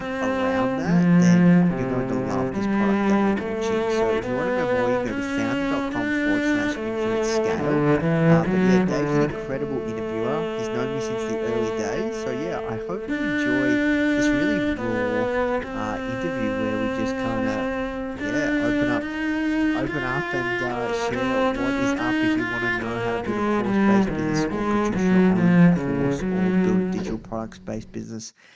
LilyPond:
\new Staff \with { instrumentName = "cello" } { \time 4/4 \tempo 4 = 71 c'4 f4 c4 g4 | a4 b4 cis'4 d'4 | a4 d8 e8 fis8 d8 a4~ | a2.~ a8 d'8~ |
d'4. b4 c'4.~ | c'4. d'4 dis'4 f'8~ | f'8 ais8 c'8 cis'8 dis'8 f'8 ais8 gis8 | g8 dis8 gis8 fis8 f8 cis8 fis4 | }